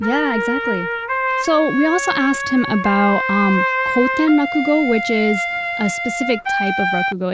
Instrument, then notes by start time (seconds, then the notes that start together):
trumpet
0.01 A#4
1.08 C5
1.43 C#5
2.84 C5
4.27 F5
6.44 G5